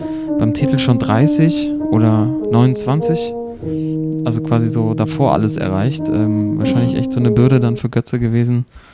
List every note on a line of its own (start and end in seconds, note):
0.00 0.27 D#4
0.27 0.57 D4
0.59 1.19 C4
1.19 1.79 D4
1.79 2.39 D#4
2.39 2.99 G#3
2.99 3.59 A#3
3.62 5.98 D#3
5.98 6.58 D#4
6.60 7.19 C4
7.19 7.79 G#3